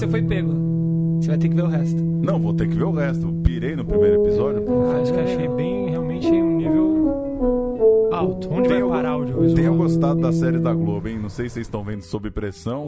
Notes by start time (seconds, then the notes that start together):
0.00 E3
3.89 G#3
4.66 B3
6.23 E4
6.64 D#4
7.03 C#4
7.40 B3
7.78 A3
8.20 F#3
8.55 B3
9.36 E3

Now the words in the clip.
você foi pego. Você vai ter que ver o resto. Não, vou ter que ver o resto. Pirei no primeiro episódio, pô. Ah, Confesso que achei bem, realmente, um nível alto. Onde vai Tenho parar go- o audiovisual? Tenho gostado da série da Globo, hein? Não sei se vocês estão vendo Sob Pressão.